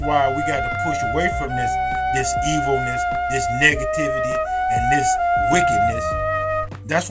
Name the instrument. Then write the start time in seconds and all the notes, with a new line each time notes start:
flute
0.01 F5
1.48 F#5
2.22 F5
3.72 D#5
4.44 F#5
5.17 F5
5.91 D#5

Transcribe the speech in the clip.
why we got to push away from this this evilness, this negativity, and this wickedness. That's